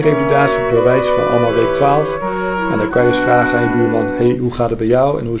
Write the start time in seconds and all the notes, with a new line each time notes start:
0.00 A#3 C#4 C#5 E5
0.40 F#4
0.74 B3 B4 D5
1.46 E3 G4 C#5
2.20 F#3 F#4 A#4
2.57 E4
2.90 B2 D4 F#4 B4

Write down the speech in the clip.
revalidatie, bij wijze van allemaal week 12. Nou, dan kan je eens vragen aan je buurman: hey, hoe gaat het bij jou en hoe is